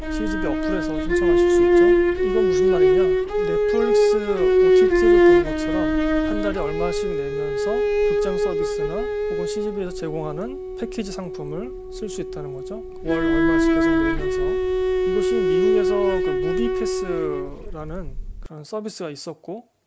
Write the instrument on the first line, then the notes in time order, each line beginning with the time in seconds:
viola
0.00 D#4
1.09 F4
2.16 F#4
3.28 G#4
4.36 F#4
4.89 F4
5.44 D#4
6.55 G#4
9.81 F#4
13.08 E4
14.19 F#4